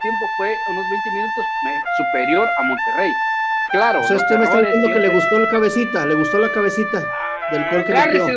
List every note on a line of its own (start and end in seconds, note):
0.00 1.85 A5
1.85 2.77 F5
2.77 3.69 A5
3.69 4.15 G5
4.17 4.63 F5
4.63 5.54 E5
5.54 7.38 D5
7.40 8.32 E5